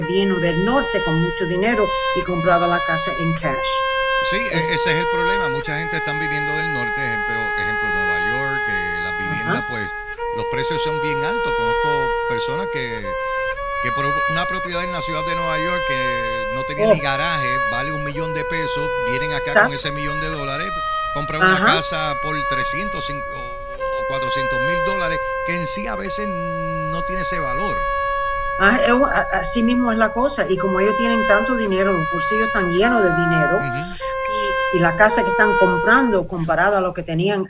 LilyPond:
\new Staff \with { instrumentName = "oboe" } { \time 4/4 \tempo 4 = 53 ais'4. c''8 cis''4 c''4 | ais'4 gis'2.~ | gis'4 ais'2~ ais'8 c''8 | cis''4 c''2 cis''4 |
b'4. cis''8 dis''4 cis''4~ | cis''4 c''2 cis''4~ | cis''2. c''4 | cis''4 f'4 c''4 ais'4 | }